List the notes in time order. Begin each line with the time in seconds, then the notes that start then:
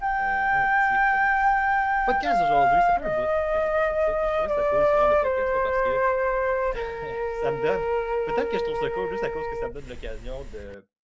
0.00 G5
2.24 F5
3.00 D#5
4.48 D5
5.23 C5
6.74 A#4